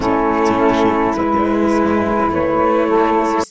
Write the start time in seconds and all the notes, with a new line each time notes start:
0.00 A3 C#4 E4 A4
1.14 G#3 E4 B4
2.30 A3 B4 C#5
2.87 A4